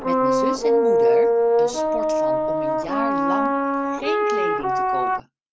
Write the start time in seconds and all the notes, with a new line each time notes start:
0.00 C4
0.58 A#3
1.73 D#4
2.86 C#4
4.02 G#4
4.62 F#4